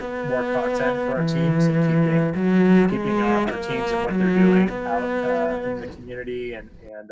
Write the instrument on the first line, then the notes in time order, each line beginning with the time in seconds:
cello
0.00 B3
1.16 E3
2.34 F#3
2.89 G#3
3.50 A#3
4.09 F#3
4.69 B3